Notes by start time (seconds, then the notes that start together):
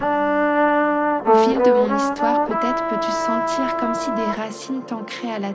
0.00 D4
1.24 A3
1.56 B3
1.86 C#4
2.17 D4
2.50 E4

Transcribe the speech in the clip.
Au fil de mon histoire, peut-être peux-tu sentir comme si des racines t'ancraient à la